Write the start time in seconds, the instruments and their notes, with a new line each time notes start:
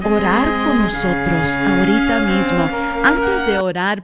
0.00 cello G#3, viola C4, oboe G#4 D#5
0.91 cello C#3, viola C#4, oboe F5
1.84 cello C#4
2.27 cello C4
2.69 cello A#3, oboe A#4
3.21 oboe F#5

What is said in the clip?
orar con nosotros ahorita mismo, antes de orar